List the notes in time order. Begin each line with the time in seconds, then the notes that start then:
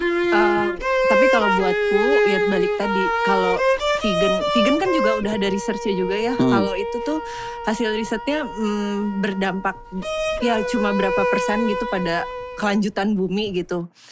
0.00 F4
0.81 C5
1.40 A#4
1.59 G#4
2.80 A#4
3.57 C5
3.79 D5
4.00 D#5
4.40 D5
4.85 C5
5.23 A#4
10.01 D#5
10.39 B4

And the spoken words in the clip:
Um, tapi kalau buatku ya balik tadi kalau vegan vegan kan juga udah ada researchnya juga ya. Hmm. Kalau itu tuh hasil risetnya mm, berdampak ya cuma berapa persen gitu pada kelanjutan bumi gitu.